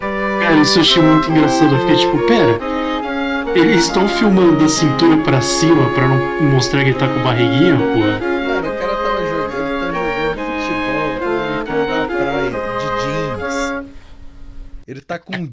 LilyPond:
<<
  \new Staff \with { instrumentName = "oboe" } { \time 4/4 \tempo 4 = 139 d''2 e''4 c''4~ | c''4 cis''4 dis''4 f''4 | fis''4 f''4 dis''2 | cis''1 |
dis''4 f''4 fis''4 f''4 | dis''2 f''4 g''4 | gis''2 f''4 fis''4 | f''4 dis''2 f''4 | }
  \new Staff \with { instrumentName = "flute" } { \time 4/4 b'2 c''4 g'4 | a'4 ais'4 gis'2 | ais'4 f'4 ais'4 gis'4~ | gis'1~ |
gis'2 fis'8 ais'8 gis'8 ais'8 | c''2 cis''2 | c''2. ais'4 | gis'8 ais'8 c''2 cis''4 | }
  \new Staff \with { instrumentName = "viola" } { \time 4/4 g'2. e'4 | f'2 dis'4 cis'4~ | cis'2. c'4 | f'1 |
dis'4 cis'4. dis'8 f'8 fis'8 | gis'2. ais'4 | dis'2 f'8 dis'8 cis'8 dis'8 | f'8 fis'8 gis'2. | }
  \new Staff \with { instrumentName = "bassoon" } { \time 4/4 g2 c'4 c4 | f4 ais4 c'4 cis'4 | ais4 gis4 fis4 gis4 | cis1 |
c'4 cis'4 ais8 c'8 cis'4 | gis2 cis'4 ais4 | gis2 a4 ais8 c'8 | cis'4 gis2 cis'4 | }
>>